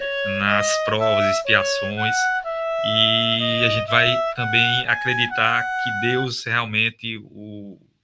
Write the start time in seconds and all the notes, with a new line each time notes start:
0.00 C#5
0.47 D#5
0.99 E5
1.44 C#5
1.96 F#5
2.43 E5
3.39 D#5
3.87 E5
4.36 F#5
4.85 G#5
5.30 F#5